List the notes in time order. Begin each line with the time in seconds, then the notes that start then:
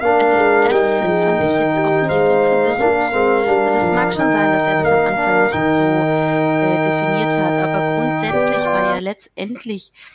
0.00 A#3 D4 A#4 F5
0.36 G#3
0.70 G3 D#4 G5
1.02 F3 G#4
1.38 D#3 A#4
1.74 G4
2.06 G#3 C5 F5
2.78 A#3 D4 A#4
3.11 G#3 C4
3.45 G3 D4
3.81 F3
4.13 D#3 D#4 G5
4.82 A#3 F5
5.16 D4
5.51 D#3 D#4 G5
8.28 B3 G4 D5
8.63 F4